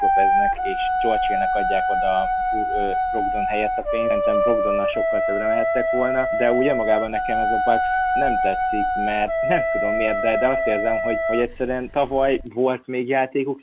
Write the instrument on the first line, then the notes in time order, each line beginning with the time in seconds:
flute
0.00 G5
0.56 F#5
3.83 D5
4.92 E5
7.09 F#5
9.26 E5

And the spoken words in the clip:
Lopeznek és George adják oda Brogdon helyett a pénzt. Szerintem Brogdonnal sokkal többre mehettek volna, de úgy magában nekem ez a Bucks nem tetszik, mert nem tudom miért, de, de azt érzem, hogy, hogy egyszerűen tavaly volt még játékuk